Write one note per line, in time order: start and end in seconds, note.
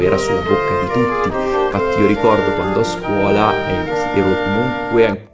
0.00 0.43 G3
0.00 0.24 C4
0.00 0.45 A#4
0.00 0.86 D#5
0.24 0.46 A#3
0.43 0.86 A3
0.43 1.29 F4
0.43 0.88 C5
0.88 1.31 A#3
0.88 1.09 A#4
0.88 1.32 D5
1.09 1.30 G#4
1.29 1.53 C4
1.29 1.51 D#4
1.29 1.74 G4
1.29 1.75 C5
1.51 1.75 A#3
1.51 1.72 D4
1.74 2.16 A3
1.74 2.14 C4
1.74 2.15 C5
1.74 3.02 F5
2.14 2.37 A#3
2.14 3.00 D4
2.14 2.58 A#4
2.37 2.58 G#3
2.61 2.82 G3
2.61 2.80 G#4
2.80 3.03 F3
2.80 5.13 A#4
3.02 3.23 D#3
3.02 3.88 D#4
3.02 3.85 G5
3.23 3.44 F3
3.44 3.66 G3
3.66 3.87 D#3
3.85 5.13 A#3
3.85 5.13 D4
3.85 5.13 F5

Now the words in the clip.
era sulla bocca di tutti. Infatti io ricordo quando a scuola eh, ero comunque